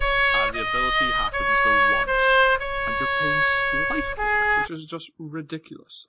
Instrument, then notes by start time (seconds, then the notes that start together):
oboe
0.00 C#5
0.53 D#5
1.32 C#5
2.06 C5
2.59 C#5
4.17 G#4